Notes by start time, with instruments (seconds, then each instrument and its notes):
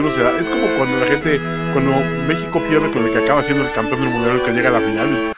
0.00 cello C4, viola E4, violin G4 E5
0.23 cello B3
0.39 cello A3, violin C5 F#5
0.80 cello B3, viola D#4, violin B4
1.20 cello E3, viola B3, violin G#4 E5
2.53 cello G#3, viola E4, violin B4
2.93 cello A3, violin A4 C#5
3.32 viola D4, cello D4, violin F#5
3.73 violin A5
3.95 cello C#4, viola E4
4.14 cello B3, viola F#4, violin D5
4.36 violin G5
4.54 cello C#4, viola E4, violin A4
4.96 cello A3, violin C#5